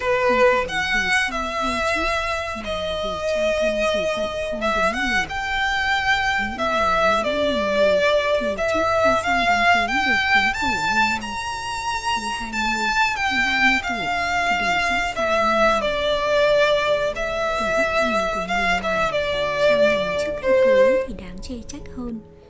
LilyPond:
\new Staff \with { instrumentName = "violin" } { \time 4/4 \tempo 4 = 91 b'4 fis''4 e''2 | dis''2. e''8 fis''8 | g''2 e''4 d''4~ | d''4 e''4 f''4 g''4 |
a''4 ais''2 a''4 | g''4 f''2 e''4 | d''2 e''2 | f''8 e''8 d''2 c''4 | }